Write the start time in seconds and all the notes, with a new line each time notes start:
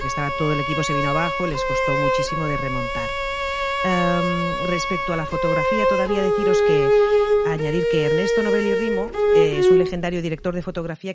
0.00 C#5
1.53 C5
2.26 C#5
5.30 C5
6.06 G#4
7.58 A#4
9.13 G#4
9.52 F#4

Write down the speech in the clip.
que estaba todo el equipo se vino abajo y les costó muchísimo de remontar. Um, respecto a la fotografía, todavía deciros que añadir que Ernesto Novelli Rimo eh, es un legendario director de fotografía